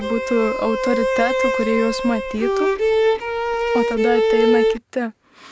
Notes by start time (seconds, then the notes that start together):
0.00 C5
2.40 G4
2.78 A4
3.19 A#4
3.96 A4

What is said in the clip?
būtų autoritetų, kurie juos matytų, o tada ateina kiti.